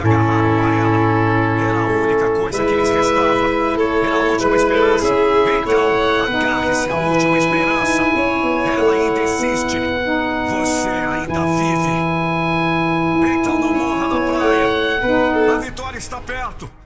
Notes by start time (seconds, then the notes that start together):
0.00 A2 C#4 E4 A4
1.87 A3
2.51 G#3 E4 B4 E5
3.75 A3 A4 C#5
4.39 G#3 B4
4.71 A4
5.01 C#4 G#4 E5
5.65 A3 C#5 F#5
6.25 B3 D#4 B4
6.86 E3 E4 G#5
7.49 E4
7.81 D#4
8.15 C#4 C#5
8.42 B3
8.77 A3 F#5
9.38 B3 B4
10.02 D#4
11.25 E3 E4 G#5
13.13 E4
13.45 D#4
13.73 C#4 C#5
14.11 B3
14.39 A3 F#5
15.01 B3 D#4 B4
15.33 A4